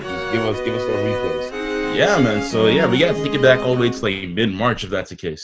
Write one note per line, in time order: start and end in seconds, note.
0.00 0.52 A#3
0.00 1.50 F#4
0.00 0.51 C#5
0.00 0.51 F#5
0.51 1.49 B3
0.51 1.50 B4
0.51 1.51 D#5
1.49 1.99 C4
1.49 2.02 D#4
1.49 2.50 G#4
1.49 2.01 F#5
1.99 2.49 C#4
1.99 3.51 C#4
1.99 2.50 F5
2.50 3.01 F#3
2.50 2.98 A#4
2.50 2.75 D#5
2.77 2.89 F5
2.89 3.01 F#5
2.98 4.01 G#3
2.98 3.73 G#4
2.98 4.02 D#5
3.51 4.01 C4
3.74 3.99 F#4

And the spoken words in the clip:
Just give us give us the replays. Yeah, man. So yeah, we gotta take it back all the way to like mid March if that's the case.